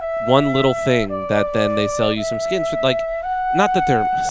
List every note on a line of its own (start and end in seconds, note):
0.00 1.07 E5
1.08 2.15 D5
2.15 3.22 E5
3.22 4.29 F#5